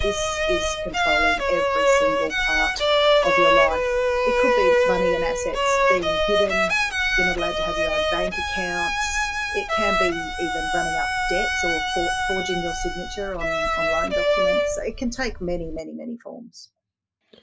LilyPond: \new Staff \with { instrumentName = "violin" } { \time 4/4 \tempo 4 = 130 dis''2 f''4 cis''4~ | cis''4 fis''4 d''4 cis''4 | b'1 | cis''4 dis''4 e''8 gis''8 fis''4 |
dis''2 gis''2~ | gis''4 e''4 fis''2~ | fis''1~ | fis''4 e''4. d''4. | }